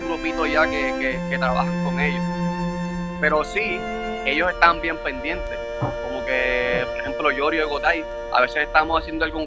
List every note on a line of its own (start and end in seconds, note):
0.00 1.10 C4
0.00 1.11 E4
0.00 4.43 C5
0.00 1.09 G5
1.10 3.33 F3
1.10 9.44 F4
1.10 3.32 A5
3.35 4.46 A3
3.35 4.46 F5
4.43 9.44 A#3
4.43 9.43 A#4
4.43 9.44 D5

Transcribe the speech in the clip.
grupito ya que, que, que trabajan con ellos. Pero sí, ellos están bien pendientes. Como que, por ejemplo, Yorio y Gotay a veces estábamos haciendo algún